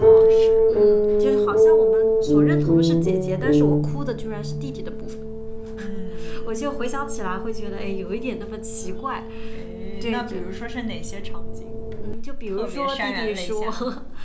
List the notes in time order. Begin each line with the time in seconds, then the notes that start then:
0.00 A3
0.74 G#3
1.51 A3
2.26 D3
2.67 E3
3.03 F#3
3.44 D3
3.80 A3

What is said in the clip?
哦，是。嗯，就是好像我们所认同的是姐姐，但是我哭的居然是弟弟的部分。嗯，我就回想起来会觉得，哎，有一点那么奇怪。哎对那比如说是哪些场景？嗯，就比如说弟弟说